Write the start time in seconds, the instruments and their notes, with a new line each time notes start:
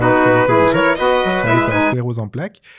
0.00 bassoon B3, saxophone D#4, trumpet F#4, violin B4
0.47 bassoon E3, saxophone E4, trumpet G#4
0.71 trumpet A#4, violin C#5
0.95 bassoon B3, saxophone F#4, trumpet B4, violin D#5
1.24 bassoon F#3
1.45 bassoon G#3, saxophone E4, violin E5
1.70 saxophone D#4, violin G#5